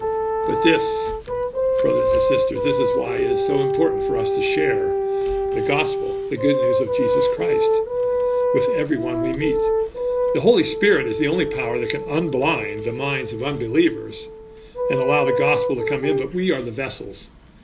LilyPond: \new Staff \with { instrumentName = "horn" } { \time 4/4 \tempo 4 = 118 a'2~ a'8 b'8 c''4~ | c''4 b'4 g'2~ | g'1~ | g'8 c''4 b'4 a'4 b'8~ |
b'4. e'4 a'4 b'8~ | b'8 a'2.~ a'8~ | a'1~ | a'4 b'2 a'8 g'8 | }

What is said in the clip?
But this, brothers and sisters, this is why it is so important for us to share the gospel, the good news of Jesus Christ, with everyone we meet. The Holy Spirit is the only power that can unblind the minds of unbelievers and allow the gospel to come in, but we are the vessels